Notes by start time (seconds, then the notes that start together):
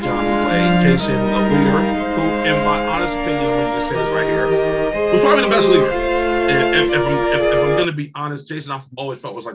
0.00 G#3 D4 F4 F5
0.50 F3
0.96 G3 D#4 A#4 D#5
1.50 F5
1.95 G#3 C5
2.94 A#3 D4 A#4
3.93 D#3 G4 D#5
4.92 G#3 G#4 C5
5.41 G4
5.89 A3 F4 F5
6.88 A#3 A#4 D5
7.39 G#4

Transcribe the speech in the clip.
John, who played Jason, the leader, who, in my honest opinion, I'm gonna just say this right here, was probably the best leader. If, if I'm if, if I'm gonna be honest, Jason I've always felt was like